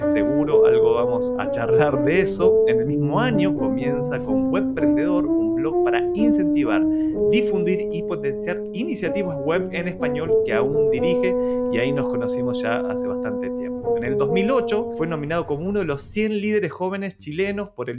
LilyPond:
\new Staff \with { instrumentName = "tuba" } { \time 4/4 \tempo 4 = 126 d'4 a4 b4 cis'8 a8 | d'8 g8 a4 d4 d'8 c'8 | b4 c'4 d'4 e'4 | f'4 d'4 dis'4 gis4~ |
gis2. cis'4 | fis4 b8 a8 gis8 a8 b4~ | b1~ | b4 ais8 gis8 ais2 | }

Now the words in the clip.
seguro algo vamos a charlar de eso. En el mismo año comienza con Webprendedor un blog para incentivar, difundir y potenciar iniciativas web en español que aún dirige y ahí nos conocimos ya hace bastante tiempo. En el 2008 fue nominado como uno de los 100 líderes jóvenes chilenos por el